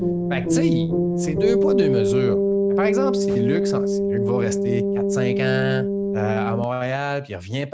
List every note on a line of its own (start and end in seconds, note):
0.00 0.44 F3
0.45 0.89 E3
0.91 1.35 F3
1.35 6.64 G3